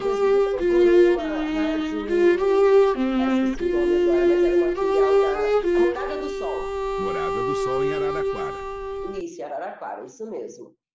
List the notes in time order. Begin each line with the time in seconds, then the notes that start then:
0.00 G4
0.59 F4
1.18 D#4
2.08 F4
2.38 G4
2.95 C4
3.59 F4
4.75 G4
5.34 G#4
5.63 F4
5.95 G4